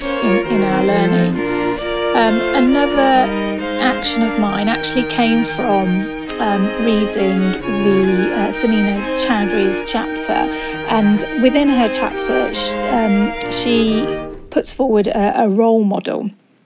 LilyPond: <<
  \new Staff \with { instrumentName = "violin" } { \time 4/4 \tempo 4 = 134 cis''4 c''2 ais'4 | d''4 f''4 d''4 dis''4 | f''2 g''2~ | g''2 dis''2 |
f''8 fis''8 gis''2 g''4 | gis''2 g''2~ | g''2 gis''4 g''4 | f''2. dis''4 | }
  \new Staff \with { instrumentName = "violin" } { \time 4/4 c''8 ais'4. a'4 f'4 | ais'4 c''4 ais'2 | c''4 ais'2.~ | ais'2 gis'2~ |
gis'4 cis''4 ais'2 | c''4 ais'2.~ | ais'2 c''4 g'4 | c''4 ais'4. gis'8 g'4 | }
  \new Staff \with { instrumentName = "viola" } { \time 4/4 cis'8 f'8 fis'8 c'8 f'8 dis'8 d'4 | f'2. dis'4~ | dis'4 d'4 dis'2~ | dis'1 |
cis'8 dis'8 f'2 dis'4~ | dis'4 f'4 dis'2~ | dis'1~ | dis'2 d'4 ais4 | }
  \new Staff \with { instrumentName = "cello" } { \time 4/4 ais4 dis4 f4 ais,4 | ais4 a4 ais8 gis8 g4 | gis4 ais4 dis2~ | dis2 c'2 |
cis'4 cis4 d'4 dis'4 | c'4 d'4 dis'2 | dis4 dis'4 c'4 ais4 | gis4 ais4 ais,4 dis4 | }
>>